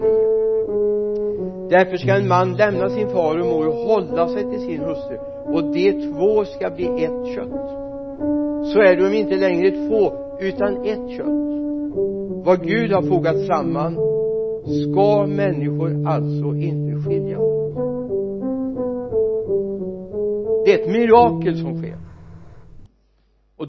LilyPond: \new Staff \with { instrumentName = "tuba" } { \time 4/4 \tempo 4 = 88 a4 gis4 fis4 b,4 | b4 ais4 b4 cis'4 | d'4 cis'4 b4 cis'4 | d'2~ d'8 cis'4 b8~ |
b8 d'4 g8 fis8 e8 d8 g8 | e8 a4 d2~ d8~ | d4 g8 a8 b8 g8 c'8 b8 | a8 g8 fis8 gis8 a4 e4 | }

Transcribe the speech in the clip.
9 därför ska en man lämna sin far och mor och hålla sig till sin hustru. Och de två ska bli ett kött. Så är de inte längre två utan ett kött. Vad Gud har fogat samman ska människor alltså inte skilja åt. Det är ett mirakel som sker. Och